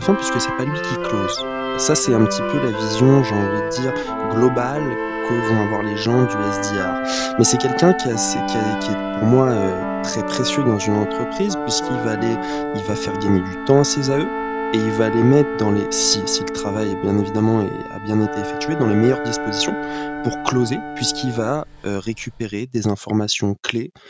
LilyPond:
<<
  \new Staff \with { instrumentName = "flute" } { \time 4/4 \tempo 4 = 89 c''4. d''8 e''4 d''4 | c''4 b'4 a'4 c''4~ | c''4 d''4 e''4 fis''4 | g''4 e''2 d''4 |
e''4 fis''2 e''4~ | e''1~ | e''2. fis''4~ | fis''1 | }
  \new Staff \with { instrumentName = "oboe" } { \time 4/4 g'4 a'8 b'8 c''4 b'4~ | b'8 a'4 gis'8 e'4 a'4~ | a'4 g'2 a'4 | b'2 a'2~ |
a'1~ | a'1~ | a'1~ | a'1 | }
  \new Staff \with { instrumentName = "clarinet" } { \time 4/4 e'4 f'4 g'4. f'8 | e'4.~ e'16 d'16 c'4 e'4~ | e'4 d'4 c'2 | d'2 cis'4 d'4 |
cis'4 d'2 cis'4~ | cis'1~ | cis'2. d'4~ | d'1 | }
  \new Staff \with { instrumentName = "bassoon" } { \time 4/4 c'4 f4 c4 g4 | a4 e4 a,4 a4~ | a4 b4 c'4 a4 | g2 a8 g8 fis4 |
a4 d8 e8 fis8 d8 a4~ | a1~ | a2. d4~ | d1 | }
>>